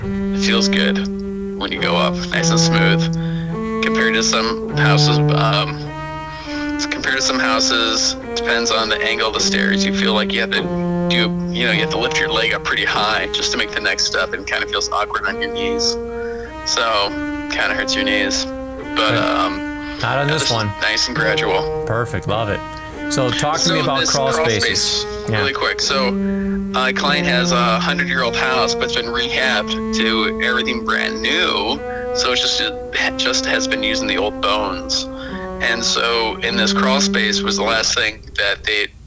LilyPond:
\new Staff \with { instrumentName = "double bass" } { \time 4/4 \tempo 4 = 51 g4. f8 e4 a4 | d4 dis'8 d'8 c'4 ais8 gis8 | g4 f4 dis4 gis4~ | gis4 ais4 dis'8 d'8 c'4 |
d'4 dis'4 dis4 dis'8 d'8 | c'8 ais8 gis4 g4 f4 | ais4 a2 b4 | c'2 fis4 g4 | }